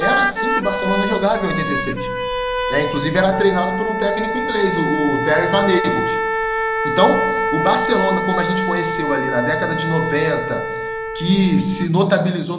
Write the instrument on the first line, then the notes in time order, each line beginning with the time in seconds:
oboe
0.00 G4
0.34 A4
0.62 B4
1.34 C#5
1.95 B4
3.30 A4